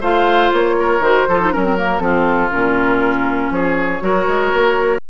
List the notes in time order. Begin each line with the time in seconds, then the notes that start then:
0.00 A3 F4 C5 F5
0.52 A#3 C#5
0.79 A#4
0.99 D#3 F#4 C5
1.28 F3 F4 A4
1.40 D#4
1.52 F#3 C#4 A#4
1.63 C4
1.77 A#3
1.99 F3 C4 F4 A4
2.50 A#2 C#4 A#4
3.50 F3 G#4 C#5
4.00 F#3 F#4 A#4
4.27 G#3
4.52 A#3